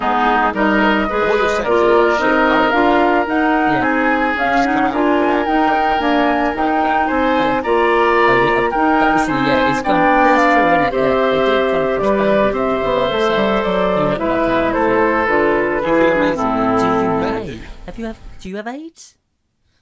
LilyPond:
<<
  \new Staff \with { instrumentName = "flute" } { \time 4/4 \tempo 4 = 110 gis'4 dis''2 d''4 | dis''4 f''4 fis''4 gis''4 | f''8 fis''8 gis''4 g''4 gis''4 | g''4 gis''4 ais''2 |
g''4 gis''4 g''4 f''4 | e''2 d''4 e''4~ | e''4 d''4 e''4 c''4 | b'2 a'2 | }
  \new Staff \with { instrumentName = "oboe" } { \time 4/4 dis'4 ais'4 b'4 ais'4~ | ais'2. gis'4~ | gis'4 ais'2.~ | ais'4 c''4 d''2 |
ais'4 c''4 d''2 | c''2 b'4 c''4~ | c''2 b'4 a'4~ | a'4 gis'4 e'2 | }
  \new Staff \with { instrumentName = "clarinet" } { \time 4/4 b4 dis'4 gis'4 f'4 | dis'4 f'4 dis'2 | cis'8 dis'8 f'4 dis'4 ais4 | dis'2 f'2 |
dis'2 d'2 | g'1 | a'2 e'2 | f'4 e'8 d'8 c'2 | }
  \new Staff \with { instrumentName = "bassoon" } { \time 4/4 gis4 g4 gis4 ais4 | c'4 d'4 dis'4 c'4 | cis'4 d'4 dis'4 d'4 | dis'4 c'4 ais2 |
dis'4 c'4 b2 | c'2 g4 c'8 b8 | a8 g8 fis4 gis4 a4 | d4 e4 a,2 | }
>>